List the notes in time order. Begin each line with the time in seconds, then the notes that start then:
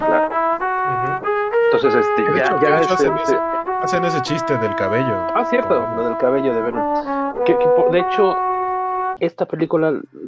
0.00 D#4
0.31 E4
0.60 F#4
1.24 G#4
1.51 A#4
1.83 G#4
2.43 F#4
3.06 E4
3.66 F#4
4.27 E4
6.74 D4
7.04 C#4
7.36 B3
7.97 F#4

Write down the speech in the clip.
claro. Entonces, este, ya, ya este, hacen, ese, chiste del cabello. Ah, cierto, lo del cabello de Venom. Que, que, de hecho, esta película